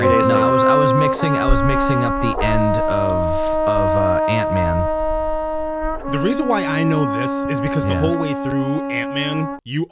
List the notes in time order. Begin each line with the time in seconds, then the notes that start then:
0.01 C4
1.17 C#4
2.39 D#4
6.00 C#4